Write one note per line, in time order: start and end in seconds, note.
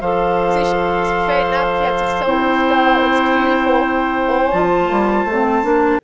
0.00 2.24 F3
0.00 2.26 A4
0.00 5.99 C5
0.00 2.26 F5
2.24 4.49 C4
2.24 4.51 E4
2.24 4.50 G5
4.50 4.90 F3
4.50 5.28 F4
4.50 5.99 A5
4.90 5.24 G3
5.24 5.62 A3
5.31 5.63 C4
5.63 5.99 A#3
5.63 5.99 D4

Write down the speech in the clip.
Es ist, das Fettnäpfchen hat sich so aufgetan und das Gefühl von, oh mein Gott,